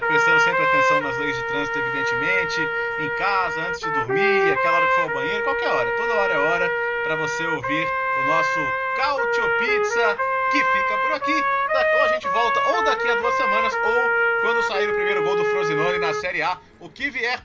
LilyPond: \new Staff \with { instrumentName = "trumpet" } { \time 4/4 \tempo 4 = 118 ais'4 c''4 ais'2~ | ais'2.~ ais'8 a'8 | g'4 c''4 ais'2~ | ais'2. c''4~ |
c''2 ais'4 gis'8 ais'8 | c''2 cis''4 dis''4 | cis''4 a'8 ais'8 c''4 ais'4~ | ais'4 gis'2. | }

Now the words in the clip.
Prestando sempre atenção nas leis de trânsito, evidentemente, em casa, antes de dormir, aquela hora que for ao banheiro, qualquer hora. Toda hora é hora para você ouvir o nosso Cautio Pizza, que fica por aqui. Da- Ou a gente volta ou daqui a duas semanas, ou quando sair o primeiro gol do Frosinone na Série A, o que vier